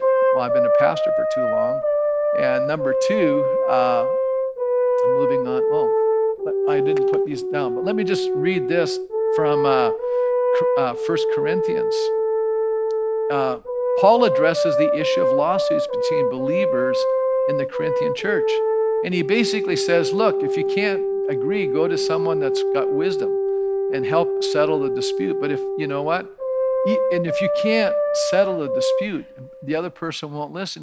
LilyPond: \new Staff \with { instrumentName = "horn" } { \time 4/4 \tempo 4 = 66 c''8 d''8 dis''4 d''4 c''4~ | c''4 b'4 a'4 g'4 | fis'2 a'4 b'4 | a'2. b'8 c''8 |
d''8 c''8 d''8 b'8 c''4. b'8 | a'4 g'2.~ | g'1~ | g'4 c''4 d''4. c''8 | }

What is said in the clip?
Well, I've been a pastor for too long. And number two, uh, I'm moving on. Well, I didn't put these down, but let me just read this from uh, uh, 1 Corinthians. Uh, Paul addresses the issue of lawsuits between believers in the Corinthian church. And he basically says, look, if you can't agree, go to someone that's got wisdom and help settle the dispute. But if, you know what? And if you can't settle the dispute, the other person won't listen.